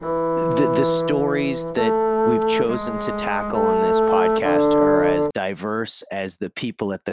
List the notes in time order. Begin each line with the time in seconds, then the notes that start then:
0.01 E3
1.75 A3
2.68 G#3
3.52 A3
4.41 D3